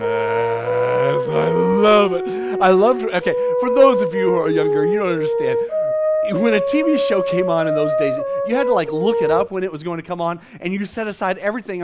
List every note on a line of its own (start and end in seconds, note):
0.00 0.63 A#4
0.63 1.25 B4
1.25 1.87 A#4
1.87 3.13 F#4
3.20 4.12 B4
4.12 4.40 A#4
4.40 5.03 G#4
5.06 5.69 A#4
5.69 6.32 D#5
6.32 7.57 C#5
7.57 8.18 D#5
8.18 8.50 C#5
8.50 8.82 B4
8.84 9.47 A#4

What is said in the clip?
I love it. I love, okay, for those of you who are younger, you don't understand when a TV show came on in those days, you had to like look it up when it was going to come on, and you set aside everything.